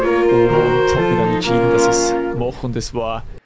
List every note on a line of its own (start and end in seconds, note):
0.00 0.50 A#3
0.00 0.48 F4
0.00 0.96 A#4
0.00 0.23 C#5
0.28 1.43 C5
0.50 0.96 D#3
0.50 0.97 F#4
0.96 1.43 F3
0.96 1.21 F4
0.96 1.43 A4
1.25 1.45 D#4
1.43 2.37 A#3
1.43 2.38 C#4
1.43 2.38 F4
1.43 2.37 A#4